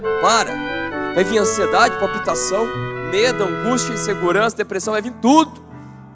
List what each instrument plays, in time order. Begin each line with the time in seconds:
0.00 tuba A3, clarinet A4, trumpet C5, oboe F#5
0.45 tuba B3, clarinet D4, trumpet B4, oboe G5
0.66 tuba C#4, clarinet E4
0.90 tuba D4, clarinet F#4, trumpet A4, oboe F#5
1.14 clarinet G4, trumpet B4
1.36 tuba A3, clarinet A4, trumpet C#5, oboe E5
1.81 tuba F#3, oboe F#5
2.24 tuba B3, clarinet F#4, trumpet B4, oboe D#5
2.73 tuba B2
2.94 oboe E5
3.18 tuba E3, clarinet G#4